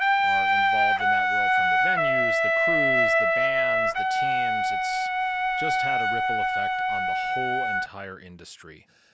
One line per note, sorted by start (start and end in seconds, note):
0.00 0.98 G5
0.99 1.96 F#5
1.96 3.93 E5
3.94 7.86 F#5